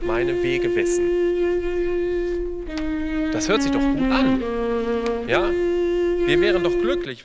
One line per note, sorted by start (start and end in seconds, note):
0.02 2.66 F4
2.67 3.53 D#4
3.53 3.97 C#4
3.97 4.40 C4
4.40 5.29 A#3
5.30 7.05 F4